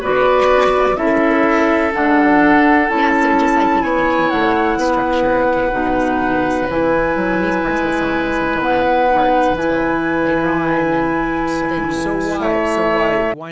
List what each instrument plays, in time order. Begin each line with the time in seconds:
0.00 bassoon B3, clarinet F#4, oboe B4, flute D5
0.96 bassoon C#4, clarinet E4, oboe A4, flute E5
1.92 clarinet D4, bassoon D4, flute F#5
2.87 bassoon C#4, clarinet E4, flute A5
3.82 bassoon B3, oboe C#5, flute G#5
4.29 bassoon A3, flute F#5
4.77 bassoon B3, oboe B4
5.71 bassoon B2, clarinet D#4
6.69 bassoon E3, clarinet E4, flute G#5
7.15 bassoon F#3
7.68 bassoon G#3
8.59 bassoon B3, flute F#5
9.08 clarinet D#4
9.53 bassoon E3, clarinet E4, flute G#5
12.38 bassoon A3, oboe C#5, flute E5